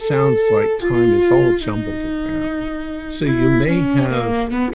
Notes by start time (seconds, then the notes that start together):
0.00 A4
0.81 F4
1.61 D#4
3.26 E4
3.67 C#4
4.10 A#3
4.50 B3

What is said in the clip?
sounds like time is all jumbled around. So you may have